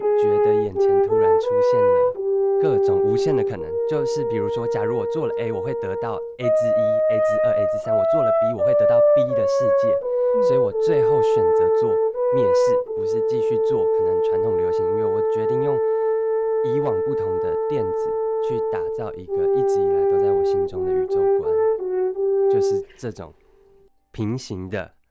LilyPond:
\new Staff \with { instrumentName = "horn" } { \time 4/4 \tempo 4 = 84 gis'4 g'8 a'8 b'4 g'4~ | g'4 ais'2.~ | ais'4 dis''2 e''4 | d''4 cis''4 b'4 a'4~ |
a'4 b'4 a'2~ | a'1~ | a'2. g'4~ | g'4 fis'8 g'8 a'8 fis'8 g'4 | }